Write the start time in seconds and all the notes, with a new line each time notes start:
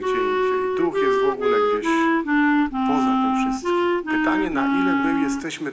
0.00 F#4
0.91 G4
1.38 G#4
1.81 E4
2.24 D4
2.70 C4
3.61 F4
4.03 D#4
4.51 C#4